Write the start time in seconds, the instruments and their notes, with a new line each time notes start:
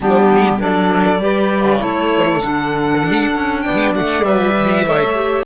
0.00 cello G3, clarinet B3, saxophone D4, violin G4
0.58 cello F#3, clarinet D4, saxophone A4, violin D5
1.19 cello G3, clarinet G4, saxophone B4
1.78 cello A3, clarinet E4, saxophone A4, violin C#5
2.42 cello D3, clarinet D4, violin F#5
3.05 cello D4
3.35 cello C#4
3.61 cello B3, saxophone D5, violin G5
3.95 cello A3, violin F#5
4.24 cello G3, clarinet B4, violin E5
4.84 cello A3, clarinet A4, saxophone C#5
5.14 clarinet G4